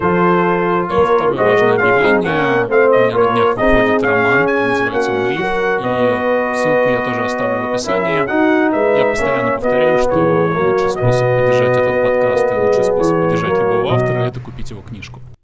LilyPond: <<
  \new Staff \with { instrumentName = "trumpet" } { \time 4/4 \tempo 4 = 134 c''2 cis''4 dis''4 | f''4 fis''4 f''8 dis''8 cis''4 | dis''4 f''4 gis''4 fis''4~ | fis''4 dis''2.~ |
dis''4. e''4 fis''4 e''8~ | e''4. dis''4 cis''4.~ | cis''8 dis''2.~ dis''8~ | dis''4 cis''2 dis''4 | }
  \new Staff \with { instrumentName = "horn" } { \time 4/4 a'2 ais'4 c''8 ais'8 | gis'4 ais'4 c''4 ais'4 | gis'2. fis'4 | ais'4 b'2.~ |
b'8 cis''8 b'8 ais'8 gis'8 fis'4 b'8~ | b'8 cis''4 fis'4 gis'4 fis'8~ | fis'1 | gis'2 fis'2 | }
  \new Staff \with { instrumentName = "trombone" } { \time 4/4 f'2. fis'4 | f'8 dis'8 cis'4 c'4 f'4 | dis'4 cis'2. | fis'1~ |
fis'4. e'4 dis'4.~ | dis'8 cis'4 b2 ais8~ | ais8 b2.~ b8~ | b2 ais4 fis4 | }
  \new Staff \with { instrumentName = "tuba" } { \time 4/4 f2 ais4 gis4 | cis'8 c'8 ais4 a4 ais4 | c'4 cis'2 ais4 | fis4 b2.~ |
b4. cis'4 dis'4 gis8~ | gis8 ais4 b4 e4 fis8~ | fis8 b,2 b4 ais8 | gis8 fis8 e4 fis4 b,4 | }
>>